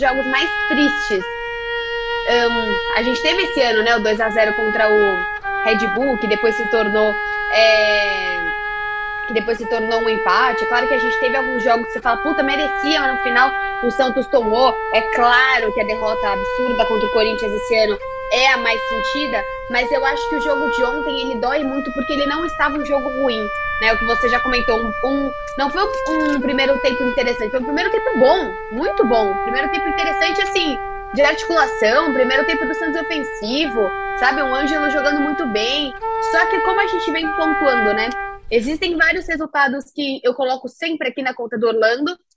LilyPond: \new Staff \with { instrumentName = "oboe" } { \time 4/4 \tempo 4 = 50 gis'4 ais'2~ ais'8 gis'8~ | gis'8 g'8 gis'2. | a'2 g'2 | a'4 b'2 c''4~ |
c''8 ais'4. dis''4 d''4~ | d''4. c''8 b'4 a'4 | g'2 a'2 | g'2 a'4 g'4 | }